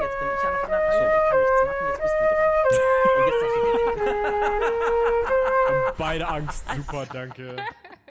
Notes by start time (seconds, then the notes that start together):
0.00 C#5
0.67 D#5
1.32 C5
1.64 C#5
1.99 D#5
2.63 C5
3.29 A#4
3.95 G#4
4.59 A#4
5.28 C5